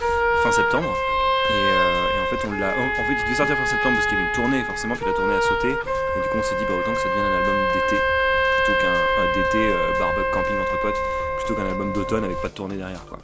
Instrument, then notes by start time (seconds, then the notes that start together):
oboe
0.00 A#4
0.81 C5
2.50 G#4
5.00 A#4
5.85 C5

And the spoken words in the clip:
fin septembre. Et, euh, et en fait, on l'a. En, fait, il devait sortir fin septembre parce qu'il y avait une tournée, forcément, puis la tournée a sauté. Et du coup, on s'est dit, bah, autant que ça devienne un album d'été, plutôt qu'un un d'été euh, barbecue camping entre potes, plutôt qu'un album d'automne avec pas de tournée derrière, quoi.